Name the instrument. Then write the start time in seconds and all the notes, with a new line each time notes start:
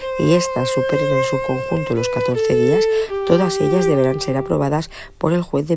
violin
0.00 C5
1.96 B4
2.34 A4
3.08 G4